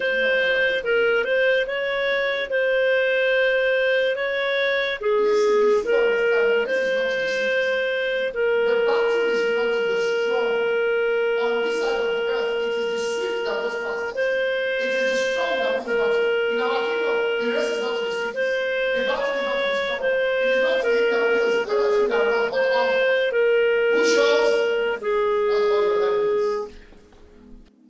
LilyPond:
\new Staff \with { instrumentName = "clarinet" } { \time 4/4 \tempo 4 = 72 c''4 ais'8 c''8 cis''4 c''4~ | c''4 cis''4 gis'4 ais'4 | c''2 ais'2~ | ais'1~ |
ais'4 c''2 ais'4~ | ais'2 c''4 cis''4 | c''4 ais'4 gis'8 ais'8 c''4 | ais'2 gis'2 | }